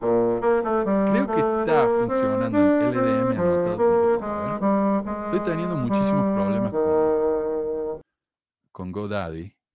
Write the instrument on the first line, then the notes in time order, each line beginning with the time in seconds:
bassoon
0.01 A#2
0.41 A#3
0.64 A3
0.84 G3
1.26 A3
1.66 A#3
2.07 C4
2.52 D4
2.93 C4
3.36 F3
3.76 A#3
4.20 G#3
4.59 G3
5.05 G#3
5.87 G3
6.71 D#3